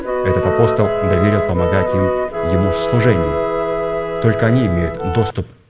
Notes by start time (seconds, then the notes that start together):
0.00 B3 F#4 B4 D#5
0.40 A3
0.75 G#3 G#4 E5
1.52 B3 A4 D#5
1.88 F#4
2.30 E3 G#4 E5
4.96 A4 F#5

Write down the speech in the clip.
этот апостол доверил помогать им Ему в служении. Только они имеют доступ